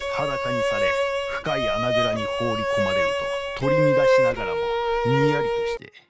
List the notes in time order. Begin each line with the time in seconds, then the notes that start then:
0.00 C#5
1.45 D#5
2.16 C#5
3.61 C5
4.35 A#4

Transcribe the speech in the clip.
裸にされ、深い穴蔵に放り込まれると、取り乱しながらも、にやりとして、